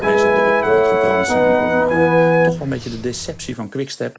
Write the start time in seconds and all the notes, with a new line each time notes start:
0.00 G#3 E4 B4 G#5
0.62 A3 C#5 F#5
1.28 B3 D#4 B4
1.89 E3 B3 G#5